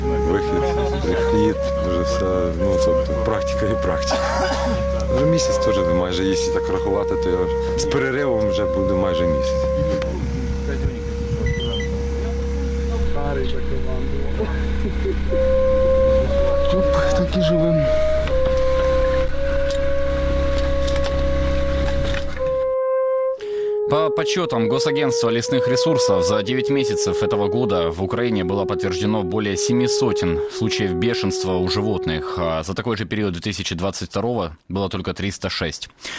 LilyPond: \new Staff \with { instrumentName = "horn" } { \time 4/4 \tempo 4 = 59 gis'4 ais'8 cis''4 c''8 cis''4~ | cis''4 c''4 ais'2 | c''2 ais'2~ | ais'2. c''4 |
cis''4 dis''4 c''4 cis''4~ | cis''2 c''4 gis'4 | ais'4 b'4 gis'4. fis'8~ | fis'4 gis'4 fis'2 | }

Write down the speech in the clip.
вихід, прихід, вже все, ну тобто практика і практика. Вже місяць теж майже, якщо так рахувати, то я з переривом вже буду майже місяць. Так і живемо. По подсчетам Госагентства лесных ресурсов, за 9 месяцев этого года в Украине было подтверждено более 7 сотен случаев бешенства у животных. А за такой же период 2022 было только 306.